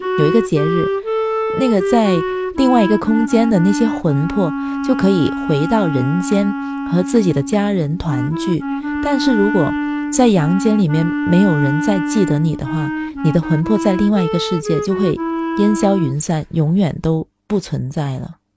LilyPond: \new Staff \with { instrumentName = "clarinet" } { \time 4/4 \tempo 4 = 119 fis'4 g'4 a'4. g'8 | fis'4 e'4 d'8 cis'8 d'4 | cis'1~ | cis'1 |
d'8 e'8 cis'8 d'2~ d'8~ | d'8 cis'4 d'2~ d'8~ | d'4 dis'4 cis'8 dis'8 e'4 | a'4 gis'8 fis'8 e'2 | }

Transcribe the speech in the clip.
有一个节日，那个在另外一个空间的那些魂魄就可以回到人间和自己的家人团聚。但是如果在阳间里面没有人再记得你的话，你的魂魄在另外一个世界就会烟消云散，永远都不存在了。